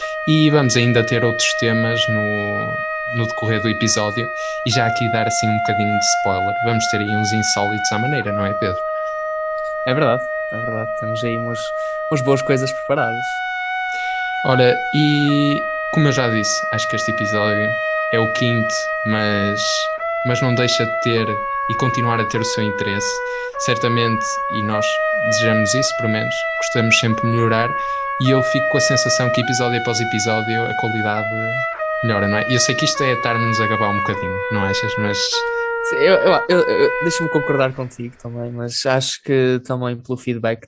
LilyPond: \new Staff \with { instrumentName = "trumpet" } { \time 4/4 \tempo 4 = 51 dis''1 | f''2 fis''4 dis''4~ | dis''2. fis''4~ | fis''4 dis''2.~ |
dis''4 e''4 cis''4 b'4 | cis''4 dis''4 e''4 cis''4 | dis''4 fis''4. e''8 dis''4 | cis''4 b'4 ais'4 b'4 | }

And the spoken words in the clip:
E vamos ainda ter outros temas no, no decorrer do episódio e já aqui dar assim um bocadinho de spoiler. Vamos ter aí uns insólitos à maneira, não é, Pedro? É verdade, é verdade. Temos aí umas, umas boas coisas preparadas. Ora, e como eu já disse, acho que este episódio é o quinto, mas, mas não deixa de ter e continuar a ter o seu interesse. Certamente, e nós desejamos isso, pelo menos, gostamos sempre de melhorar, e eu fico com a sensação que episódio após episódio a qualidade melhora, não é? E eu sei que isto é estar-nos a gabar um bocadinho, não achas? Mas Eu, eu, eu- eu- Deixa-me concordar contigo também, mas acho que também pelo feedback que